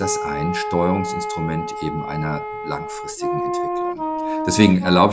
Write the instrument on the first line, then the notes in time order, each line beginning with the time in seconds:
saxophone
0.00 G#4
3.17 F4
3.94 D#4
4.77 C#4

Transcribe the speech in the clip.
das ein Steuerungsinstrument eben einer langfristigen Entwicklung. Deswegen erlaube